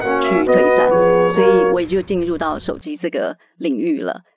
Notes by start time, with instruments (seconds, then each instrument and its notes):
0.00 tuba A#3, trombone C#4, horn F#4, trumpet F#5
0.23 trumpet E5
0.45 trombone B3, tuba B3, trumpet D#5
0.90 tuba F3, horn G#4, trumpet C#5
1.34 tuba F#3, trombone A#3, horn F#4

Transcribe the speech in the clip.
去推展，所以我也就进入到手机这个领域了。